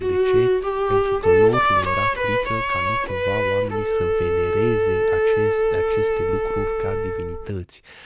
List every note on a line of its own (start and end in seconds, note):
0.01 0.62 F#4
0.62 1.23 G4
1.23 1.53 A4
1.53 1.83 D5
1.85 2.15 C#5
2.15 2.45 B4
2.45 3.06 C#5
3.07 3.68 B4
3.70 7.50 A4